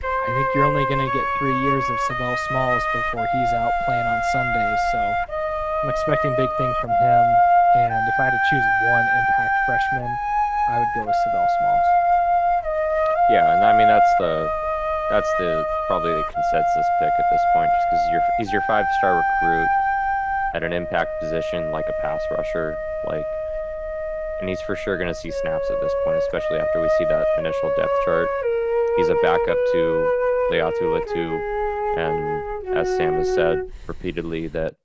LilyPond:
\new Staff \with { instrumentName = "flute" } { \time 4/4 \tempo 4 = 57 c''4 cis''4 dis''4 f''4~ | f''4 dis''4. f''4 g''8~ | g''4. gis''4 f''4. | dis''8 f''4 dis''2 f''8~ |
f''4. g''2 dis''8~ | dis''1 | cis''4 dis''4 cis''4 ais'4 | b'4 ais'8 gis'4. fis'4 | }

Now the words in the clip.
I think you're only going to get three years of Savell Smalls before he's out playing on Sundays. So I'm expecting big things from him. And if I had to choose one impact freshman, I would go with Savell Smalls. Yeah, and I mean that's the that's the probably the consensus pick at this point, just because you're he's your five star recruit at an impact position like a pass rusher, like, and he's for sure going to see snaps at this point, especially after we see that initial depth chart. He's a backup to Laiatu Latu, and as Sam has said repeatedly, that